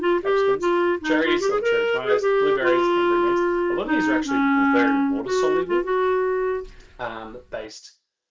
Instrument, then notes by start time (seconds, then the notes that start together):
clarinet
0.00 F4
0.22 G4
0.59 F4
1.00 D#4
1.23 F4
1.40 G4
1.50 G#4
1.61 A#4
2.03 G#4
2.20 G4
2.61 F4
3.84 D#4
4.23 C#4
5.23 F#4
5.66 F4
5.83 F#4